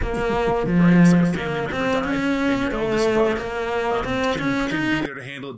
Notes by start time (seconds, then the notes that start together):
0.02 A#3
0.66 F3
1.35 A#3
1.71 C4
2.04 C#4
2.71 A3
3.36 A#3
4.04 C4
4.38 C#4
4.70 D#4